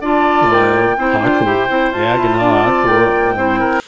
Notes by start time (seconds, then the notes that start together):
0.00 D4 F4 D5
0.06 A5
0.49 A#3 G5
0.97 C4 E4 C5
1.21 D4 F4
1.43 E4 G4
1.68 C4 E4
1.90 F4 A5
2.17 E4
2.38 D4 D5
2.63 C4
2.86 A#3 G5
3.36 C4 E4 C5
3.59 A#4